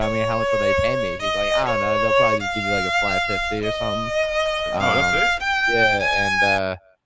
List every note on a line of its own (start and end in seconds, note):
0.01 1.19 C#5
1.19 1.64 D#5
1.66 2.40 C#5
2.40 3.60 F5
3.62 4.79 D#5
4.79 5.39 F5
5.40 6.00 G5
6.00 6.58 G#5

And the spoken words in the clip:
I mean, how much will they pay me? He's like, I don't know. They'll probably just give you like a flat 50 or something. oh, that's um, it. Yeah. And uh,